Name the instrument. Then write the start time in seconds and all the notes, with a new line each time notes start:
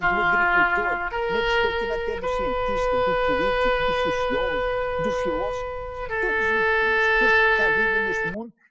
oboe
0.01 F4
1.11 A#4
2.22 B4
6.09 A4